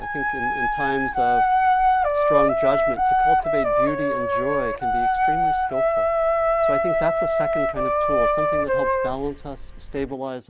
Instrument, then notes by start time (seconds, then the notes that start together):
flute
0.00 G#5
1.13 F#5
2.04 D5
2.48 E5
2.96 F#5
3.43 E5
3.64 D5
3.86 C#5
4.78 F#5
5.70 E5
7.75 D5
8.67 C5